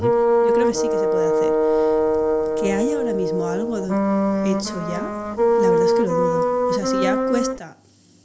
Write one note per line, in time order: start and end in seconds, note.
0.00 0.72 A#3
0.72 3.87 D#3
3.88 4.62 G3
4.63 5.36 G#3
5.36 6.06 A#3
6.06 6.80 B3
6.80 7.54 C4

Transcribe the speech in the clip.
Yo creo que sí que se puede hacer. Que haya ahora mismo algo hecho ya, la verdad es que lo dudo. O sea, si ya cuesta